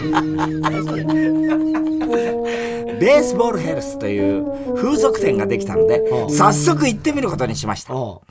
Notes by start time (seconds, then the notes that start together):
0.00 D#3
1.03 D#4
2.07 A#3
3.14 B3
3.64 C#4
4.18 D4
4.43 C#4
4.65 B3
4.94 A3
5.18 G3
5.73 A3
6.25 D3